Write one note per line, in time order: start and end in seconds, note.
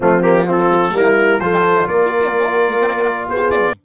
0.00 0.92 F3
0.00 0.21 A3
0.00 0.45 C4
0.00 0.22 F4
0.21 0.45 A#3
0.21 0.46 G4
0.45 0.92 C4
0.45 0.94 F4
0.51 0.97 A4
0.92 1.39 G3
0.92 1.40 A#3
0.92 1.42 E4
0.92 1.39 A#4
1.39 1.86 F3
1.39 3.73 F4
1.39 1.88 A4
1.39 1.86 C5
1.87 3.28 A#3
1.87 3.29 A#4
1.87 3.28 D5
3.28 3.73 B3
3.28 3.73 G#4
3.28 3.50 C5
3.50 3.73 D5